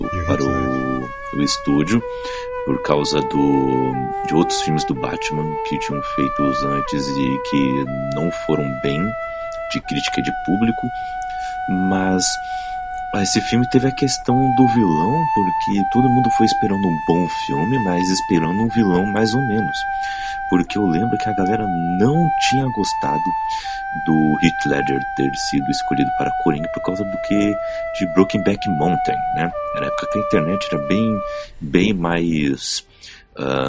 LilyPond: \new Staff \with { instrumentName = "flute" } { \time 4/4 \tempo 4 = 61 d''4 cis''4 b'4 a'4 | g'4 a'4 d''4 b'4 | e''2 fis''2~ | fis''2~ fis''8 g''8 a''4 |
g''4 a''2 g''4~ | g''4 fis''4. g''8 a''4 | g''2 fis''4 e''4~ | e''4 fis''4 d''2 | }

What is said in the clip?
para o, o estúdio por causa do, de outros filmes do Batman que tinham feitos antes e que não foram bem de crítica e de público, mas esse filme teve a questão do vilão, porque todo mundo foi esperando um bom filme, mas esperando um vilão mais ou menos. Porque eu lembro que a galera não tinha gostado do Heath Ledger ter sido escolhido para Coringa por causa do que de Brokenback Mountain, né? Era época que a internet era bem, bem mais,